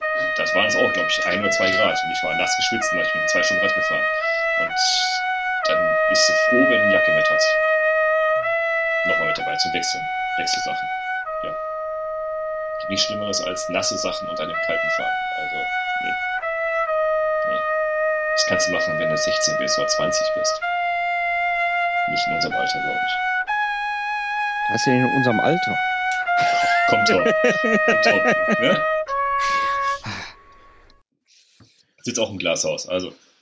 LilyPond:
\new Staff \with { instrumentName = "trumpet" } { \time 4/4 \tempo 4 = 64 dis''4. e''8 fis''4 dis''4~ | dis''8 e''8 fis''4 dis''2~ | dis''4 e''4 fis''2 | dis''2.~ dis''8 e''8 |
fis''4. e''8 dis''2~ | dis''2 f''2 | fis''4 gis''2 fis''4 | f''4 dis''2 cis''4 | }